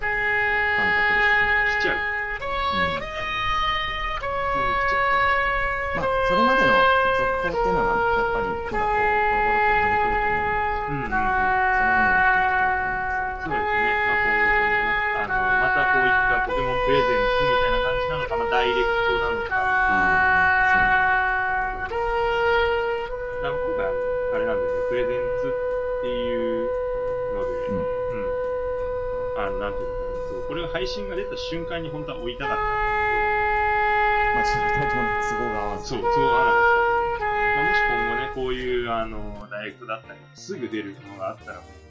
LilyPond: \new Staff \with { instrumentName = "oboe" } { \time 4/4 \tempo 4 = 50 gis'2 cis''8 dis''4 cis''8~ | cis''4 c''4~ c''16 ais'4 gis'8.~ | gis'4~ gis'16 fis'2 gis'8.~ | gis'8. fis'4 b'4. ais'8.~ |
ais'16 fis'2 ais'4 b'8.~ | b'1~ | b'2. gis'4~ | gis'2 ais'4 gis'4 | }